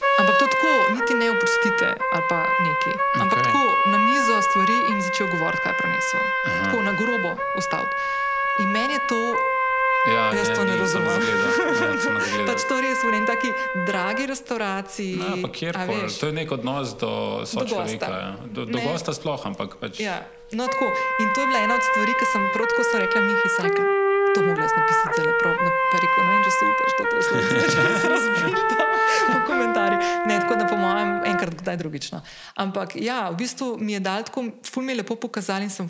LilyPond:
\new Staff \with { instrumentName = "trumpet" } { \time 4/4 \tempo 4 = 61 cis''8 c''8 ais'4 c''4 cis''4~ | cis''4 c''2~ c''8 cis''8~ | cis''4. c''4 ais'4.~ | ais'8 c''2 ais'4.~ |
ais'1~ | ais'4 c''2 ais'4 | g'4 a'8 ais'8 c''4. ais'8~ | ais'4 a'4 f'2 | }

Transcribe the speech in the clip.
Ampak to tako, niti ne oprostite ali pa neki. Ampak okay. tako na mizo stvari in začel govoriti, kaj je prenesel. Tako na grobo ustaviti. In meni je to. Ja, jaz ne, to ne razumem. pač to res v neki taki dragi restauraciji. Ja, kjerkoli. To je nek odnos do sočloveka. Ja. Do, do gosta sploh, ampak pač. Ja. No, in to je bila ena od stvari, ki sem prav tako rekla, Mihi, sem rekla to mogla jaz napisati zelo prav, na periku. Ne vem, če se upaš, to te vse razbil tam v komentarjih. Ne, tako da po mojem, enkrat, kdaj drugično. Ampak ja, v bistvu mi je dal tako, ful mi je lepo pokazal in sem